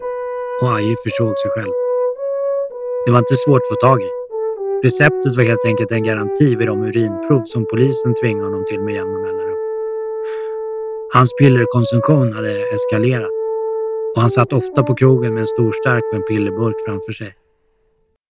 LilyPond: \new Staff \with { instrumentName = "horn" } { \time 4/4 \tempo 4 = 112 b'2 cis''4 b'4 | cis''4 b'2. | a'8 g'8 fis'4 b'4 a'8 g'8 | fis'4 e'4 a'2~ |
a'1~ | a'4 b'4 cis''4 b'4~ | b'8 a'2 g'8 fis'8 d'8 | a'1 | }